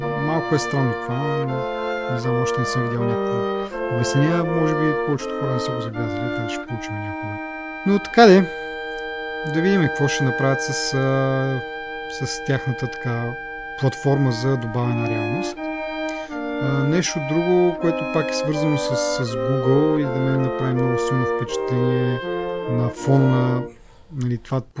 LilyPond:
<<
  \new Staff \with { instrumentName = "oboe" } { \time 4/4 \tempo 4 = 81 d''4. dis''8 f''4 d''4 | dis''4 c''4 d''4 dis''4 | f''4 g''2.~ | g''1~ |
g''1 | gis''4 g''4 f''4 g''4 | gis''4 g''8 f''8 dis''4 f''8 dis''8 | d''4 c''2 ais'4 | }
  \new Staff \with { instrumentName = "horn" } { \time 4/4 f'4 ais'4 c''4 ais'4~ | ais'4 c''4. ais'8 a'4 | ais'1~ | ais'1~ |
ais'1~ | ais'1 | c''4 d''4 c''2 | ais'2 a'4 f'4 | }
  \new Staff \with { instrumentName = "horn" } { \time 4/4 ais4 f'2. | g'4 f'2 dis'4 | f'4 dis'2.~ | dis'1~ |
dis'1 | f'4 dis'4 ais4 dis'4~ | dis'4 d'4 g'4 f'4~ | f'4 g'4 f'8 dis'8 d'4 | }
  \new Staff \with { instrumentName = "bassoon" } { \time 4/4 ais,4 ais4 a4 ais8 gis8 | g4 a4 ais4 c'4 | d'4 dis'2 dis4~ | dis1~ |
dis2. dis'4 | d'4 dis'4 d'4 dis'4 | c'4 b4 c'8 ais8 a4 | ais4 dis4 f4 ais,4 | }
>>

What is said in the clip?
Малко е странно това. Не знам, още не съм видял някакво обяснение. Може би повечето хора не са го забелязали. Едва ли ще получим някога. Но така де, да видим какво ще направят с, с тяхната така платформа за добавена реалност. Нещо друго, което пак е свързано с, с Google и да ме ми направи много силно впечатление на фона на нали, това